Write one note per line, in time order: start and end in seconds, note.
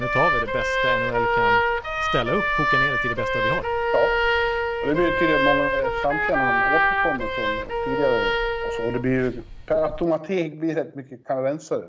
0.00 0.45 D5
0.46 1.13 C5
1.13 1.80 A#4
1.83 2.25 D#5
2.25 3.15 D5
3.16 3.62 C5
3.62 4.94 A#4
4.94 5.83 C5
5.83 6.05 A#4
6.09 6.32 G#4
6.33 7.19 G4
7.19 7.64 C5
7.69 9.04 A#4